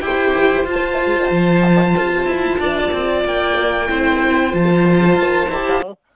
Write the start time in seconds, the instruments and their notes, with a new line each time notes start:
0.00 cello E4, viola G4, violin C5 G5
0.65 cello F4, viola F4, violin A5
1.30 cello F3
1.97 cello F4
2.25 cello E4
2.58 cello D4, violin D5
2.92 cello C4
3.24 cello A#3, violin G5
3.89 cello C4, viola E4, violin C5
4.50 cello F3, viola F4, violin A5
5.15 cello F4
5.49 cello E4, viola G4